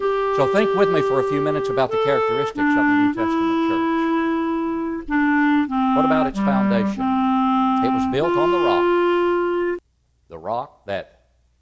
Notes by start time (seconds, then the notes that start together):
0.00 G4
1.89 A4
2.55 D4
3.13 E4
5.08 D4
5.67 C4
6.31 G3
6.96 C4
8.20 F4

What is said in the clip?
So think with me for a few minutes about the characteristics of the New Testament church. What about its foundation? It was built on the rock, the rock that